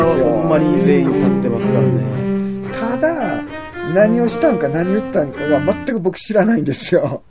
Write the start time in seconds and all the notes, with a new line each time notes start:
0.00 C4
0.53 F3
1.10 G3
1.63 C3
2.15 G3
2.69 C4
3.20 D4
3.50 D#4
3.73 F4
3.99 F3
4.31 A#3
4.80 C4
5.36 D4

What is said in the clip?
キャラクターはほんまに全員立ってますからね。ただ、何をしたんか何言ったんかが全く僕知らないんですよ。